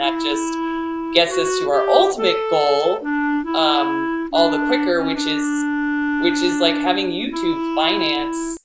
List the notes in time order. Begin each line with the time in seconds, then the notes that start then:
0.00 E4
1.28 F#4
1.70 G4
2.16 A4
3.01 D4
3.43 E4
4.31 D4
4.94 C#4
5.14 D4
7.29 E4